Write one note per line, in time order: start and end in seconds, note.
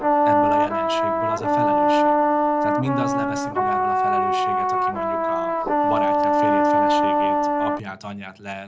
0.00 0.69 D4
0.69 1.41 E4
1.41 2.83 D4
2.83 3.55 C#4
3.55 4.94 F#4
4.94 5.66 E4
5.68 7.80 D4